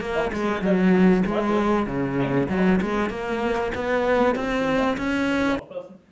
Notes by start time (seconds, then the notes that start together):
0.00 A#3
0.33 G#3
0.61 F#3
1.25 G#3
1.86 C#3
2.49 F#3
2.81 G#3
3.09 A#3
3.75 B3
4.35 C4
4.97 C#4